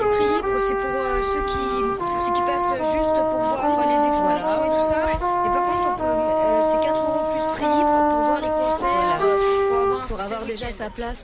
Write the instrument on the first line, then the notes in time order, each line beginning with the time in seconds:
trombone
0.00 G#4
0.42 G4
1.99 F4
2.78 D#4
3.61 D4
4.40 D#4
5.20 F4
5.98 D#4
7.60 D4
8.40 D#4
8.81 F4
9.19 G4